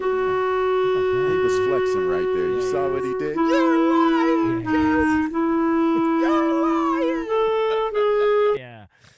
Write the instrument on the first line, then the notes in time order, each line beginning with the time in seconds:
clarinet
0.00 F#4
3.34 E4
4.62 D#4
5.30 E4
7.26 A4
7.91 G#4